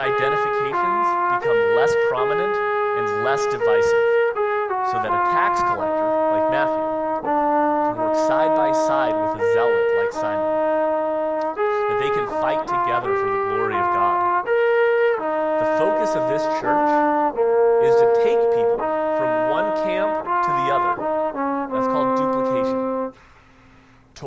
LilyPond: \new Staff \with { instrumentName = "trombone" } { \time 4/4 \tempo 4 = 83 gis'4 f'4 ais'4 gis'4~ | gis'4 ais'4 gis'8 fis'8 f'4 | dis'2 d'4 dis'4~ | dis'4 ais'4 dis'2 |
gis'4 dis'8 f'8 g'4 f'4 | ais'4 dis'2 d'4 | ais2 dis'2 | f'4 dis'8 cis'8 c'2 | }